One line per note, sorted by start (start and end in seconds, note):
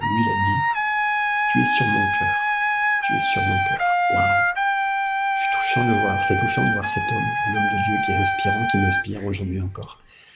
0.00 0.75 A#5
0.75 3.02 G#5
3.02 3.78 G5
3.78 4.54 F5
4.55 6.82 G5
6.82 7.55 G#5
7.55 9.07 G5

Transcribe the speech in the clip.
Lui, il a dit, tu es sur mon cœur. Tu es sur mon cœur. Waouh. Je suis touchant de voir, c'est touchant de voir cet homme, un homme de Dieu qui est inspirant, qui m'inspire aujourd'hui encore.